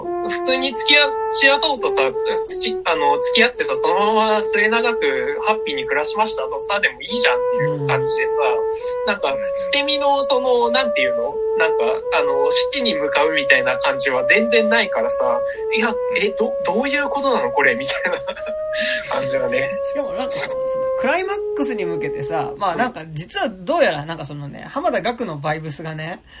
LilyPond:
\new Staff \with { instrumentName = "horn" } { \time 4/4 \tempo 4 = 85 f'4 a'4. g'8 a'8 fis'8 | b'4 a'2.~ | a'2 b'4 a'4~ | a'8 b'8 cis''2 d''4 |
a'4 b'4 cis''2 | d''4 cis''4 a'8 b'8 cis''4~ | cis''2 dis''4 cis''4~ | cis''4 c''4 gis'2 | }